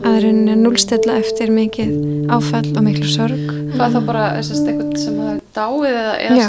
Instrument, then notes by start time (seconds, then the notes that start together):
tuba
0.00 G3
0.90 A3
1.82 D3
4.51 D4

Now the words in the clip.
að rauninni núlstilla eftir mikið áfall og miklu sorg. hvað þá bara, er eitthvað sem hafi dáið eða, eða Já.